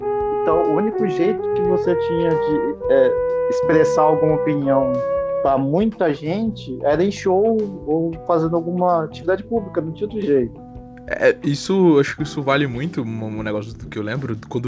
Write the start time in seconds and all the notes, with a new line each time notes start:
0.00 G#4
0.92 F#4
1.38 G#4
1.83 A#4
2.80 B4
4.63 C#5
5.54 B4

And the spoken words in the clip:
então o único jeito que você tinha de é, expressar alguma opinião para muita gente era em show ou fazendo alguma atividade pública, não tinha outro jeito. É, isso, acho que isso vale muito, um, um negócio do que eu lembro, quando